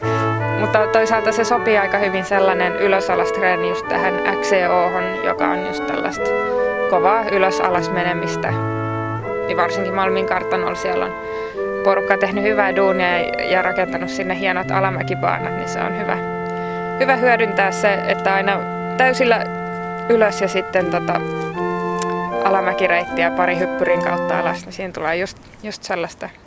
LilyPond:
<<
  \new Staff \with { instrumentName = "trumpet" } { \time 4/4 \tempo 4 = 78 a'8 b'8 cis''4 d''4 b'4 | cis''4 d''4 e''4 fis''4 | e''8 d''8 cis''4 b'4 a'4 | e''4 c''2 d''4 |
e''4 f''4 e''4. f''8~ | f''1~ | f''2. g''4 | a''4 g''2 a''4 | }
  \new Staff \with { instrumentName = "horn" } { \time 4/4 e'4 a'2 b'4~ | b'8 a'8 gis'4 a'2 | b'4 a'4. gis'8 e'4 | b'4 a'2 b'4 |
c''4 d''4 c''2~ | c''1~ | c''2.~ c''8 ais'8 | a'4 d''4 c''2 | }
  \new Staff \with { instrumentName = "trombone" } { \time 4/4 cis'8 d'8 e'4 fis'4 e'4~ | e'4 d'4 e'4 d'8 cis'8 | b4 cis'8 d'8 e'4 cis'4 | e'2. g'4~ |
g'1 | a'1~ | a'2. g'4 | f'2 e'4 c'4 | }
  \new Staff \with { instrumentName = "tuba" } { \time 4/4 a,4 a8 gis8 fis4 gis4 | a4 b4 cis'4 d'4 | gis4 a4 e4 a,4 | gis4 a2 g4 |
c'4 b4 c'4 c4 | f1~ | f2. e4 | f4 ais4 c'4 f4 | }
>>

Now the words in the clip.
Mutta toisaalta se sopii aika hyvin sellainen ylös-alas-treeni just tähän XCO, joka on just tällaista kovaa ylös-alas menemistä. Niin varsinkin Malmin kartanolla siellä on porukka tehnyt hyvää duunia ja rakentanut sinne hienot alamäkipaanat, niin se on hyvä, hyvä hyödyntää se, että aina täysillä ylös ja sitten tota, alamäkireittiä pari hyppyrin kautta alas, niin siinä tulee just, just sellaista